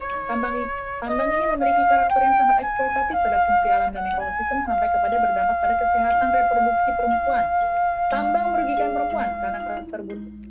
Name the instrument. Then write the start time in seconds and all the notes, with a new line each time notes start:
flute
0.00 C#5
1.05 D#5
1.59 F5
2.08 G5
2.61 G#5
3.12 F5
3.94 F#5
4.19 G#5
4.66 F5